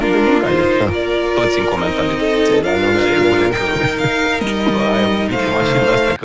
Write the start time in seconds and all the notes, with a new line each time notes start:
0.00 A#3 D4 F4 A#4
0.43 D#4 C5
0.86 F4 A#4
0.93 D5
1.75 C4 D#4 D#5
2.19 A4
2.63 D4 F4 A#4 F5
3.51 D#4 G5
3.98 F5
4.40 G3 D#5
5.30 A3 C5 F5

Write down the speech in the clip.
de Bulgaria. Da. Toți în comentarii. Ți-ai luat numele Jegule, că ai, vii cu mașini de-astea, că